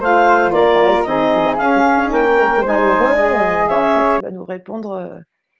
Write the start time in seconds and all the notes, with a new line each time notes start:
0.00 A3 F4 C5 F5
0.51 A#3 A#4 D5
1.03 C4 D#4 G#4 D#5
1.57 C#4 F5
2.11 A#3 A#4 G5
2.61 G#3 D#4 C5 G#5
3.15 G#4 D#5
3.67 C#4 C#5 E5